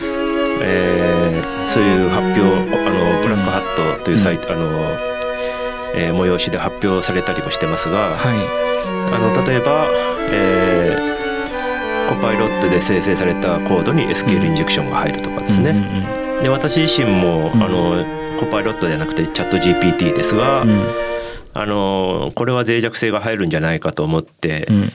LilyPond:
<<
  \new Staff \with { instrumentName = "violin" } { \time 4/4 \tempo 4 = 90 cis''4 dis''4 fis''2 | gis''4 fis''8 e''8 dis''2~ | dis''2~ dis''16 fis''4 e''8.~ | e''16 d''4 cis''4 d''4 e''8.~ |
e''16 fis''4 g''4 a''4 g''8.~ | g''1~ | g''1~ | g''4 f''4 dis''4 d''4 | }
  \new Staff \with { instrumentName = "violin" } { \time 4/4 gis'2 cis''4 ais'4 | b'4 cis''4 b'2~ | b'2~ b'16 cis''4.~ cis''16~ | cis''16 b'4 ais'4 b'4 a'8.~ |
a'4~ a'16 b'4 c''4 b'8.~ | b'1 | c''4 d''4 ais'2~ | ais'2 c''4 ais'4 | }
  \new Staff \with { instrumentName = "viola" } { \time 4/4 e'4 dis'4 cis'4 fis'4 | e'8 dis'8 cis'8 fis'2~ fis'8~ | fis'1~ | fis'2.~ fis'16 e'8.~ |
e'16 d'2.~ d'8.~ | d'1 | dis'4 f'4 dis'2~ | dis'4 f'2. | }
  \new Staff \with { instrumentName = "cello" } { \time 4/4 cis'4 b4 ais8 gis8 fis4 | gis4 ais4 b2~ | b2~ b16 ais4.~ ais16~ | ais16 b4 fis4 b4 cis'8.~ |
cis'16 d'8 cis'8 b8 a8 g8 fis8 g8.~ | g1 | c'4 ais4 dis2 | dis'4 d'4 a4 ais4 | }
>>